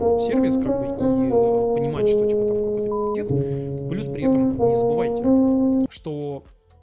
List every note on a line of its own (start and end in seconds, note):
0.00 0.32 A#3
0.32 0.64 C4
0.65 0.98 C#4
1.00 1.30 C4
1.30 1.95 A#3
1.95 3.26 G#3
3.29 4.21 C#3
4.21 4.54 C4
4.59 5.23 A#3
5.23 5.86 C4